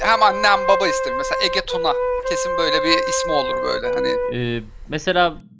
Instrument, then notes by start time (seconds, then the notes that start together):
flute
0.00 C5
1.68 B4
2.23 C5
3.82 B4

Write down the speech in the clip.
hem anne hem baba istemiyor. Mesela Ege Tuna. Kesin böyle bir ismi olur böyle hani. E, mesela